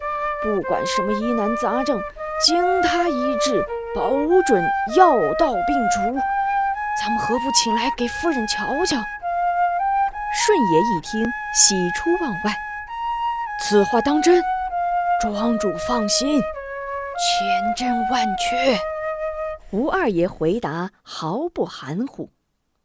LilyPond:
\new Staff \with { instrumentName = "flute" } { \time 4/4 \tempo 4 = 98 d''4 c''4 d''4. dis''8 | f''4 d''4 ais'4 g''4 | dis''4 f''4 g''4 gis''4 | ais''4 gis''2 f''4 |
g''8 gis''8 ais''4 gis''2~ | gis''4 ais''4 gis''4 fis''4 | f''4 dis''2 cis''4 | f''4 fis''4 f''8 dis''4. | }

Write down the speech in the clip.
不管什么疑难杂症，经他医治，保准药到病除。咱们何不请来给夫人瞧瞧？顺爷一听，喜出望外。此话当真？庄主放心，千真万确。吴二爷回答毫不含糊